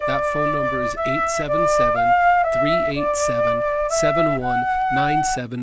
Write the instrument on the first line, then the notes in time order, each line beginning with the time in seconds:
flute
0.00 D5
0.96 E5
1.47 D5
1.95 F5
2.43 E5
2.95 D5
3.89 E5
4.41 F#5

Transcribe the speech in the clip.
That phone number is 877 387 7197.